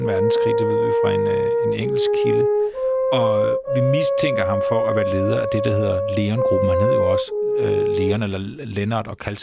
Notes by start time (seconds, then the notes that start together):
0.00 A#4
1.79 G#4
2.73 C5
3.64 C#5
6.34 C5
7.27 G#4